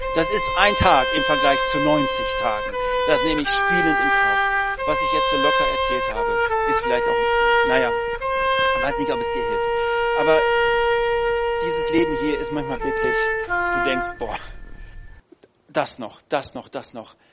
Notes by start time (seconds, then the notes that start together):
0.00 C5
2.72 B4
3.44 G4
4.77 C5
6.15 A#4
6.49 A4
6.82 A#4
8.20 C5
8.89 A#4
12.79 A4
13.47 F4